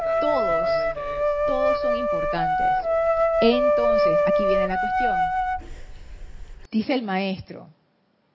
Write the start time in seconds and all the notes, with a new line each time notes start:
0.00 E5
0.95 D5
2.35 F#5
2.82 E5
3.50 D5
4.67 F#5